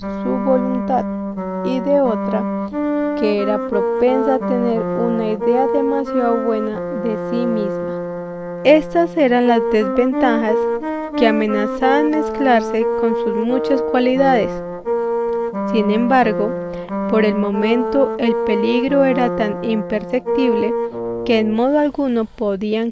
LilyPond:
\new Staff \with { instrumentName = "bassoon" } { \time 4/4 \tempo 4 = 89 g2 fis4 g4 | d'4 c'8 ais8 a8 g8 f4 | ais4 c'4 f2~ | f2 ais8 c'8 d'8 ais8 |
dis'8 d'8 c'8 ais8 a4 ais4 | dis4 f4 ais4 g4 | f4 g4 a4 ais4 | f2 ais4 ais,4 | }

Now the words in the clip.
su voluntad y de otra que era propensa a tener una idea demasiado buena de sí misma. Estas eran las desventajas que amenazaban mezclarse con sus muchas cualidades, sin embargo, por el momento el peligro era tan imperceptible que en modo alguno podían